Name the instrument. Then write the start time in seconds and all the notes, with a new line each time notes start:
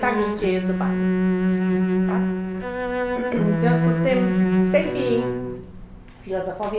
cello
0.00 G#3
0.42 F#3
2.61 B3
3.36 E3
4.08 F#3
4.84 B2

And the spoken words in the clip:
tak życie jest do bani. Tak? W związku z tym w tej chwili filozofowie